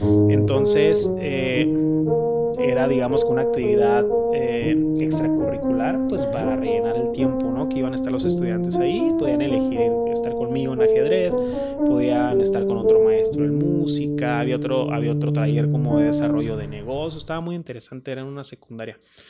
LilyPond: \new Staff \with { instrumentName = "tuba" } { \time 4/4 \tempo 4 = 117 gis,4 gis4 fis4 dis4 | ais4 b4 ais4 gis4 | ais4 dis4 dis'8 cis'8 c'4 | cis'8 c'8 ais4 c'2 |
f4 f'8 e'8 d'8 c'8 ais4~ | ais4 a4 b8 cis'8 d'4 | g4 a4 d2~ | d2. d'4 | }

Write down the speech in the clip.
Entonces, eh, era, digamos, una actividad eh, extracurricular, pues para rellenar el tiempo, ¿no? Que iban a estar los estudiantes ahí, podían elegir estar conmigo en ajedrez, podían estar con otro maestro en música, había otro, había otro taller como de desarrollo de negocios, estaba muy interesante, era en una secundaria.